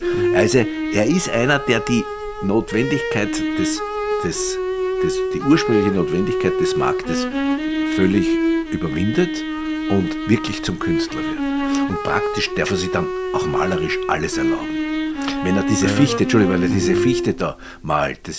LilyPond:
\new Staff \with { instrumentName = "viola" } { \time 4/4 \tempo 4 = 111 f'4 dis'4 gis'2~ | gis'4 ais'4 dis'4 gis'4 | fis'2 gis'4 fis'4~ | fis'4 b8 cis'8 dis'4 e'4 |
dis'1 | e'8 dis'8 cis'4 gis'4 fis'4~ | fis'2~ fis'8 e'8 dis'4 | cis'4. c'16 ais16 c'4 f'4 | }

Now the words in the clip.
Mhm. Also er ist einer, der die Notwendigkeit des, des, des, die ursprüngliche Notwendigkeit des Marktes völlig überwindet und wirklich zum Künstler wird. Und praktisch darf er sich dann auch malerisch alles erlauben. Wenn er diese Fichte, Entschuldigung, wenn er diese mhm. Fichte da malt, das